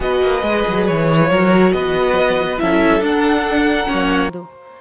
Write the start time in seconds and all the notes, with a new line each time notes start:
0.00 B3 F#4 B4 D#5
0.22 A#3
0.42 G#3 G#4
0.67 F#3
0.86 E3 C#5
1.29 F#3 F#4 A#4
1.72 B3 B4 D#5
2.57 C#4 E4 A4 E5
3.00 D4 F#5
3.86 A#3 C#4 C#5